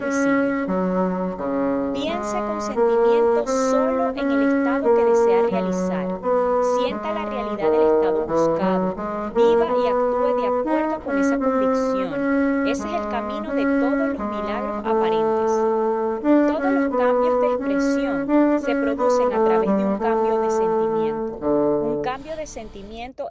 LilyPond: \new Staff \with { instrumentName = "bassoon" } { \time 4/4 \tempo 4 = 87 cis'4 fis4 cis4 gis4 | ais4 c'4 cis'4 ais4 | fis4 b4 gis4 dis4 | e8 fis8 gis8 ais8 b4. dis'8 |
cis'8 c'4 cis'4 gis4 cis'8~ | cis'8 gis4 a2 d'8 | cis'8 b4 cis'4 d'8 cis'8 b8 | a8 g8 a2 d4 | }